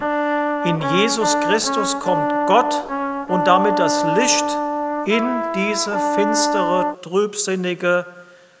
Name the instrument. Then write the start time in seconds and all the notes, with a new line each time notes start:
trombone
0.00 D4
0.80 C#4
1.19 D4
1.63 C#4
2.03 D4
2.88 C#4
3.27 D4
5.09 E4
5.93 D4